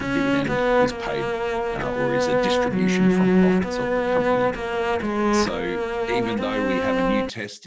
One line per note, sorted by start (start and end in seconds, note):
0.00 0.45 C#4
0.48 0.89 B3
0.89 1.80 A#3
1.81 2.71 B3
2.71 3.62 F#3
3.63 4.54 B3
4.54 5.00 A#3
5.02 5.47 G#3
5.48 6.38 A#3
6.38 7.29 C4